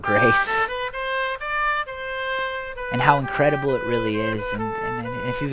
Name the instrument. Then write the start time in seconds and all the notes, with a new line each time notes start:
oboe
0.03 G4
0.46 A4
0.67 B4
0.92 C5
1.40 D5
1.86 C5
2.75 B4
3.22 G4
3.67 B4
4.12 C5
4.37 B4
4.58 A4
5.03 B4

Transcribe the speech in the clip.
grace and how incredible it really is. And, and, and if you've